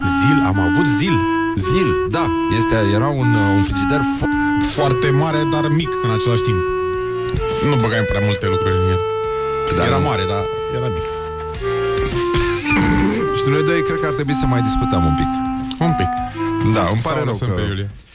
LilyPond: \new Staff \with { instrumentName = "clarinet" } { \time 4/4 \tempo 4 = 114 cis'4 d'4 e'4 fis'4 | e'2 d'4 cis'4 | d'4 fis'4 e'4 fis'4~ | fis'2 a'4 b'4 |
a'1~ | a'2 g'4 f'4 | d'4 g'2 c'4~ | c'2 b4 e'4 | }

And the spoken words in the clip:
Zil, am avut zil. Zil, da. Este, era un, uh, un frigider fo- Foarte mare, dar mic în același timp. Nu băgai prea multe lucruri în el. Da, era nu. mare, dar era mic. Și noi doi cred că ar trebui să mai discutăm un pic. Un pic. Da, îmi Sau pare o rău lăsăm că... pe Iulia.